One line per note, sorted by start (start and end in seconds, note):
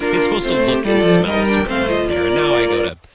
0.00 0.40 A#3
0.00 0.40 D4
0.00 0.60 F4
0.00 0.41 A#4
0.41 0.84 A3
0.41 0.84 C4
0.41 0.83 C5
0.65 0.84 G4
0.84 1.03 G3
0.84 1.27 F4
0.84 1.25 A4
0.84 1.25 D5
1.03 1.24 F3
1.24 1.65 G3
1.24 1.48 D#4
1.24 1.66 A#4
1.24 1.46 D#5
1.47 1.66 D4
1.47 1.68 G5
1.66 2.08 A3
1.66 1.86 C4
1.66 2.08 C5
1.66 1.88 F5
1.88 2.89 F4
1.88 2.09 D#5
2.09 2.89 A#3
2.09 2.89 A#4
2.09 2.89 D5